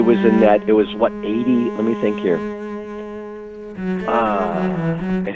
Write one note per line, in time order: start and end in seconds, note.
0.00 0.50 G3
0.50 3.75 G#3
3.76 4.00 F#3
4.00 4.25 A3
4.28 4.52 G#3
4.52 4.74 F#3
4.74 4.99 E3
5.00 5.25 F#3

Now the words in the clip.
was in that. It was what 80? Let me think here. Uh, it